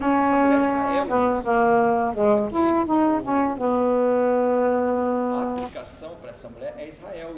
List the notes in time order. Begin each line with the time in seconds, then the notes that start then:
0.00 C#4
1.07 B3
1.43 A#3
2.14 G#3
2.51 E4
2.85 D#4
3.22 C#4
3.57 B3